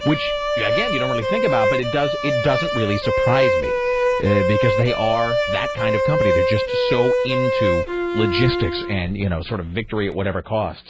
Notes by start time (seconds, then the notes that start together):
0.00 D5
1.21 C5
1.82 D5
3.02 C5
3.62 B4
4.24 C5
4.85 D5
5.76 C5
6.67 B4
7.27 C5
7.86 F4